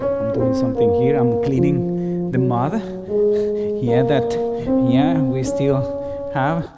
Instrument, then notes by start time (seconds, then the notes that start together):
tuba
0.00 C#4
0.39 C4
0.75 A#3
1.57 F3
2.34 F#3
3.08 G#3
3.87 A#3
4.66 C4
5.44 C#4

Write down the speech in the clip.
I'm doing something here. I'm cleaning the mud. Yeah, that, yeah, we still have.